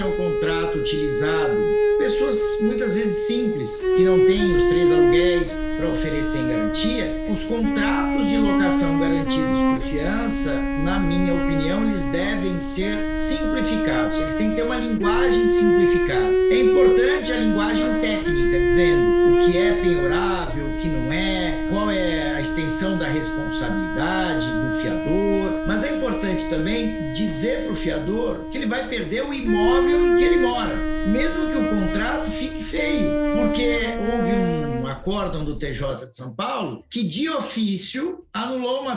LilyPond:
\new Staff \with { instrumentName = "viola" } { \time 4/4 \tempo 4 = 55 gis'2.~ gis'8 fis'8 | f'4 dis'2 cis'4~ | cis'8 c'8 cis'2~ cis'8. dis'16~ | dis'4.~ dis'16 f'4 fis'4 dis'16~ |
dis'8. f'2 dis'4~ dis'16~ | dis'1~ | dis'2. f'4 | dis'2 d'4 ais4 | }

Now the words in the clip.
é um contrato utilizado pessoas muitas vezes simples, que não têm os três aluguéis para oferecer em garantia, os contratos de locação garantidos por fiança, na minha opinião, eles devem ser simplificados. Eles têm que ter uma linguagem simplificada. É importante a linguagem técnica, dizendo o que é penhorável, o que não é, qual é a extensão da responsabilidade do fiador, mas é importante também dizer para o fiador que ele vai perder o imóvel em que ele mora mesmo que o contrato fique feio, porque houve um acórdão do TJ de São Paulo que, de ofício, anulou uma